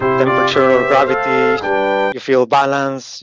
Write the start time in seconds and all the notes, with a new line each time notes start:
0.00 C3 E4 G4 C5
0.25 F4 D5
0.52 C4 G4 C5 E5
0.80 B3
1.05 A3 A4 F5
1.61 G3 D4 B4 G5